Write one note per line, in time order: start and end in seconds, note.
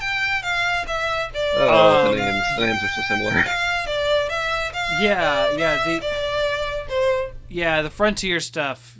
0.00 0.42 G5
0.42 0.85 F5
0.87 1.30 E5
1.34 1.72 D5
1.72 2.15 C5
2.17 2.59 F5
2.59 3.45 G5
3.45 3.86 F5
3.86 4.29 D5
4.29 4.72 E5
4.73 5.16 F5
5.20 5.57 D5
5.57 6.00 E5
6.01 6.87 D5
6.88 7.31 C5